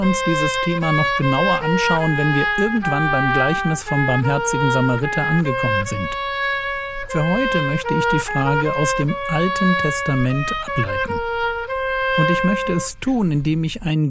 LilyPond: \new Staff \with { instrumentName = "oboe" } { \time 4/4 \tempo 4 = 149 c''2 cis''4 c''4 | ais'4 gis'2 g'4~ | g'4. gis'4 ais'4.~ | ais'8 gis'4 c''4 cis''4.~ |
cis''4. c''2 ais'8~ | ais'8 gis'8 ais'8 c''4 cis''4.~ | cis''4. dis''4 cis''8 c''8 ais'8~ | ais'4 c''2. | }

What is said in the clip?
uns dieses Thema noch genauer anschauen, wenn wir irgendwann beim Gleichnis vom barmherzigen Samariter angekommen sind. Für heute möchte ich die Frage aus dem Alten Testament ableiten. Und ich möchte es tun, indem ich ein